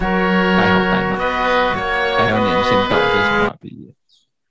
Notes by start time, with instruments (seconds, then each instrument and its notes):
0.00 cello F#3, trombone F#4, oboe A#4 C#5
1.15 cello B3, oboe B4 D#5
1.75 cello A#3, oboe C#5
2.31 cello B3, oboe B4 D#5
2.90 cello A#3, trombone G#4, oboe F5
3.21 cello G#3